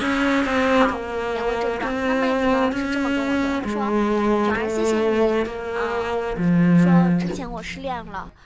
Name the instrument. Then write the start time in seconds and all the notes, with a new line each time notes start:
cello
0.00 C#4
0.45 C4
0.89 A#3
1.83 C4
2.71 C#4
3.64 G#3
4.56 A3
5.45 A#3
6.37 F3